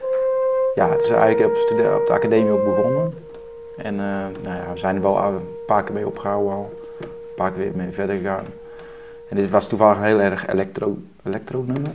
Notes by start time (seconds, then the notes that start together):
0.00 C5
0.76 A#4
2.34 C5
3.13 A#4